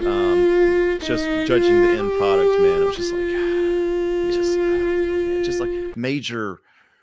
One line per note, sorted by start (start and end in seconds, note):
0.00 0.98 F4
1.01 1.48 D#4
1.48 1.97 F4
1.97 2.96 G4
2.97 5.92 F4